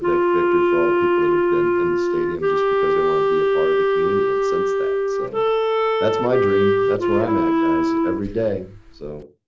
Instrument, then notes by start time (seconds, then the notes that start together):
clarinet
0.00 F4
2.39 G4
5.31 A4
6.30 G4
6.99 F4
7.24 E4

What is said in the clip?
vic- victory for all the people that have been in the stadium just because they want to be a part of the community and sense that. So that's my dream. That's where yeah. I'm at, guys, every day. So